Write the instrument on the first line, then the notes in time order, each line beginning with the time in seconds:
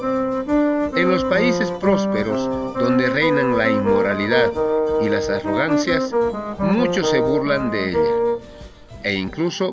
bassoon
0.00 C4
0.46 D4
0.91 C4
1.33 F3
1.81 G3
2.26 C3
2.73 C4
3.19 B3
3.62 C4
3.83 A#3
4.07 G#3
4.29 A#3
4.54 D#3
5.43 D#4
5.67 D4
5.85 C4
6.11 A#3
6.32 G#3
6.58 G3
6.76 F3
7.00 D#3
7.44 G#3
7.92 A#3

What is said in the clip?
En los países prósperos, donde reinan la inmoralidad y las arrogancias, muchos se burlan de ella e incluso